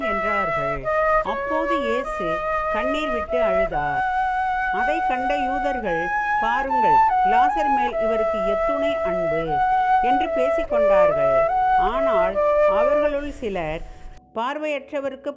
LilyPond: \new Staff \with { instrumentName = "flute" } { \time 4/4 \tempo 4 = 146 e''2 dis''4 cis''4~ | cis''4 dis''2. | e''4 fis''2.~ | fis''2~ fis''16 gis''4.~ gis''16~ |
gis''16 a''4 fis''4 gis''4 e''8.~ | e''2. fis''4~ | fis''4 e''4 d''4 e''4 | fis''4 e''4 d''2 | }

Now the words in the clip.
என்றார்கள். அப்போது இயேசு கண்ணீர் விட்டு அழுதார். அதை கண்ட யூதர்கள் பாருங்கள் லாசர் மேல் இவருக்கு எத்துணை அன்பு என்று பேசிக்கொண்டார்கள் ஆனால் அவர்களுள் சிலர் பார்வையற்றவருக்கு